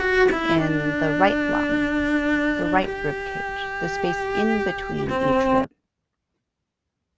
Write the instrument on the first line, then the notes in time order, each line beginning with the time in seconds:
cello
0.00 F#4
0.31 E4
0.58 D4
2.83 G4
5.09 C4